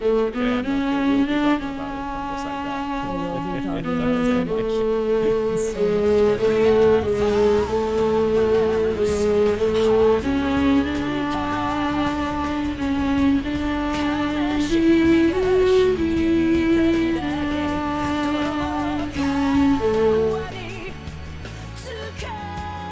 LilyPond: \new Staff \with { instrumentName = "viola" } { \time 4/4 \tempo 4 = 94 a8 b8 cis'4 d'8 cis'4.~ | cis'2 b4 a4~ | a4 gis4 a4 gis4 | a2 gis4 a4 |
cis'4 d'2. | cis'4 d'2 e'4 | fis'4 e'2 d'4~ | d'2 cis'4 a4 | }